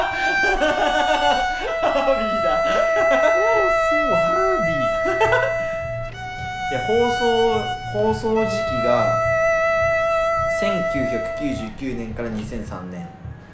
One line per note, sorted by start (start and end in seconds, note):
0.00 0.56 G5
0.57 1.67 F#5
1.67 6.11 E5
6.13 8.34 F#5
8.34 11.68 E5